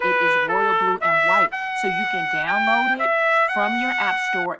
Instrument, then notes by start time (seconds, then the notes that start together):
trumpet
0.00 B4
0.48 A4
1.00 E5
1.51 F#5
2.47 G5
2.99 E5
3.48 F#5